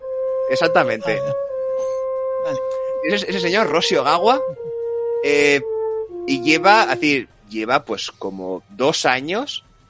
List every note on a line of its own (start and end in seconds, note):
0.00 0.99 C5
0.99 1.48 C#5
1.48 3.26 C5
3.29 3.53 A#4
3.53 3.79 A4
3.80 4.04 A#4
4.04 4.55 C5
4.56 5.58 A#4
5.58 6.09 A4
6.09 7.10 F4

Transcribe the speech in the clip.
Exactamente. Ah, Vale. ese, ese señor Rossi Ogawa eh, y lleva, es decir, lleva pues como dos años